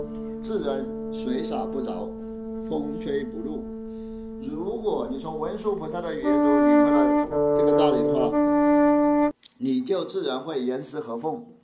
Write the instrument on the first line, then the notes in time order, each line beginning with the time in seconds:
bassoon
0.00 A3
6.22 D4
7.30 D3
8.29 D4